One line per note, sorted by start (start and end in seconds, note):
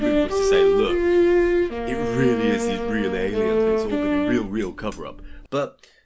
0.00 0.28 D4
0.29 0.84 G4
0.87 1.70 F4
1.70 3.33 A#3
3.33 3.88 A3
3.90 4.45 D4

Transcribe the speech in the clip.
movie was to say, look, it really is these real aliens and it's all been a real, real cover up. But